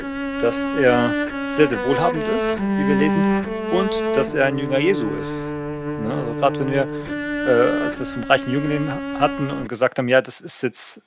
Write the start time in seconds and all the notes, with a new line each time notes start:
0.00 C#4
0.86 D4
1.29 C#4
1.74 B3
2.14 A3
2.58 G3
3.44 A3
4.27 D3
7.08 D4
7.94 C#4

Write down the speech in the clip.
dass er sehr, sehr wohlhabend ist, wie wir lesen, und dass er ein Jünger Jesu ist. Ne? Also gerade wenn wir äh, als wir es vom reichen Jüngling hatten und gesagt haben, ja, das ist jetzt